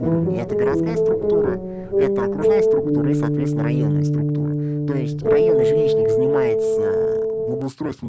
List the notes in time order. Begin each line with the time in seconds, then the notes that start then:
0.02 E3
0.24 F#3
0.48 G#3
0.71 E3
0.94 A3
1.21 G#3
1.44 F#3
1.91 G3
2.41 A3
2.82 D3
5.24 A3